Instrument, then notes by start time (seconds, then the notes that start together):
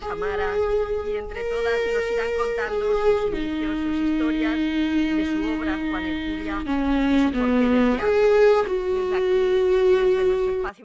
viola
0.02 G#4
1.35 A#4
2.67 G#4
3.32 D#4
6.66 C#4
7.33 B3
7.98 G#4
8.66 F#4